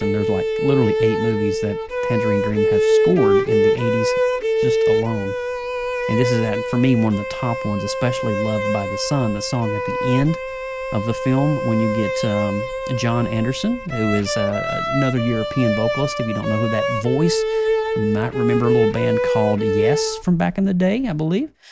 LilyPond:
\new Staff \with { instrumentName = "violin" } { \time 4/4 \tempo 4 = 95 a'2. b'4 | a'4 g'8 a'8 b'4 a'4 | b'2.~ b'16 c''8.~ | c''2.~ c''16 b'8.~ |
b'16 c''2.~ c''8.~ | c''2 e''8 d''8 e''4 | d''2 cis''4 a'4~ | a'4 gis'8 a'8 b'4 a'4 | }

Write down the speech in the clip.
And there's like literally eight movies that Tangerine Dream has scored in the 80s just alone. And this is, at, for me, one of the top ones, especially Loved by the Sun, the song at the end of the film when you get um, Jon Anderson, who is uh, another European vocalist. If you don't know who that voice, you might remember a little band called Yes from back in the day, I believe.